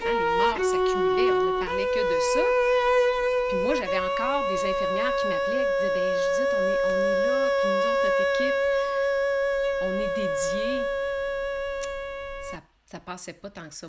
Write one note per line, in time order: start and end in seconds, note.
0.00 0.55 A#4
0.58 1.66 F#4
1.66 3.84 B4
3.85 12.56 C#5